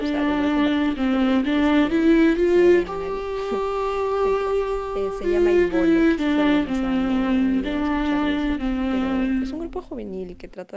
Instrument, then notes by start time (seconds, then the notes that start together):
viola
0.00 D4
0.96 C4
1.45 D4
1.90 E4
2.36 F4
2.87 G4
5.23 F4
5.71 E4
6.18 D4
6.67 C4
7.64 D4
8.58 C4